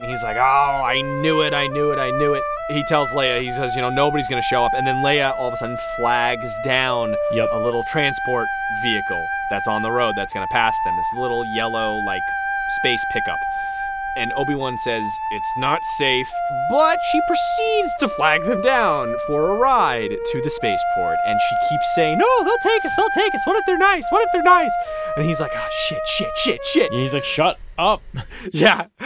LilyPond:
\new Staff \with { instrumentName = "flute" } { \time 4/4 \tempo 4 = 70 f''4 c''4 d''4 e''4 | fis''4 g''4 e''2 | d''4 g''2. | a''4 g''2.~ |
g''4 a''2 f''4~ | f''4 d''2 ais'4 | f''2 g''2 | f''4 dis''2 cis''4 | }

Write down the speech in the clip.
And he's like, oh, I knew it, I knew it, I knew it. He tells Leia, he says, you know, nobody's going to show up. And then Leia all of a sudden flags down Yep. a little transport vehicle that's on the road that's going to pass them. This little yellow, like, space pickup. And Obi Wan says it's not safe, but she proceeds to flag them down for a ride to the spaceport. And she keeps saying, No, they'll take us, they'll take us. What if they're nice? What if they're nice? And he's like, Oh, shit, shit, shit, shit. He's like, shut up. Yeah.